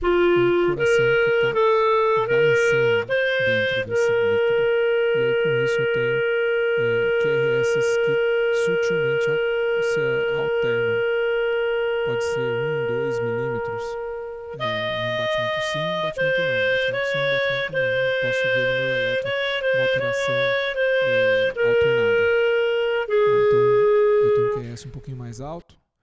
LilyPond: \new Staff \with { instrumentName = "clarinet" } { \time 4/4 \tempo 4 = 78 f'4 ais'4 a'4 ais'4 | c''4 ais'2.~ | ais'1~ | ais'1~ |
ais'2. dis''4~ | dis''4 c''4 cis''4 c''4~ | c''4 cis''8 c''8 cis''4 c''4 | ais'2 gis'2 | }